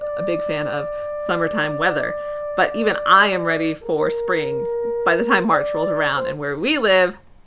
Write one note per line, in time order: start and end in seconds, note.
0.00 3.80 D5
3.81 5.50 A#4
5.50 6.13 D5
6.14 6.35 C5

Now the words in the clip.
a big fan of summertime weather. But even I am ready for spring by the time March rolls around. And where we live,